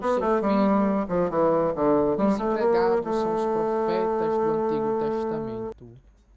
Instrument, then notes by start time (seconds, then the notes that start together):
bassoon
0.01 B3
0.20 A3
0.41 G3
1.08 F3
1.29 E3
1.75 D3
2.17 G3
2.38 A3
2.59 A#3
3.03 A3